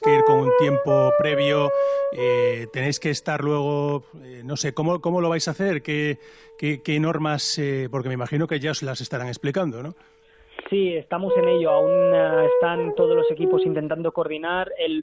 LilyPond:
\new Staff \with { instrumentName = "horn" } { \time 4/4 \tempo 4 = 139 a'4 b'8 cis''8 d''4 cis''4~ | cis''4 b'4 a'2~ | a'1~ | a'1~ |
a'1~ | a'1~ | a'2 b'4 cis''4~ | cis''8 b'4 ais'16 gis'16 ais'4 fis'4 | }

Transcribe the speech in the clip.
que ir con un tiempo previo, eh, tenéis que estar luego, eh, no sé, ¿cómo, ¿cómo lo vais a hacer? ¿Qué, qué, qué normas? Eh, porque me imagino que ya os las estarán explicando, ¿no? Sí, estamos en ello. Aún uh, están todos los equipos intentando coordinar. El